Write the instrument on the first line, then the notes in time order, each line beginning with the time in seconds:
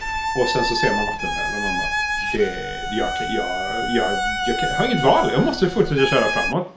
violin
0.00 A5
1.19 G#5
2.39 F#5
5.95 G#5